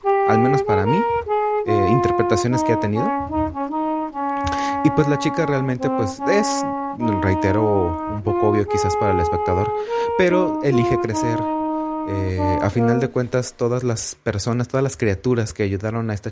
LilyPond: \new Staff \with { instrumentName = "saxophone" } { \time 4/4 \tempo 4 = 146 g'4. gis'8 ais'4 gis'4 | f'2 dis'4 cis'4 | dis'8 cis'8 dis'4 cis'2~ | cis'2 c'4 cis'4~ |
cis'4 dis'2. | f'4 gis'2. | ais'4 dis'4 f'4 dis'4~ | dis'2 d'4 ais4 | }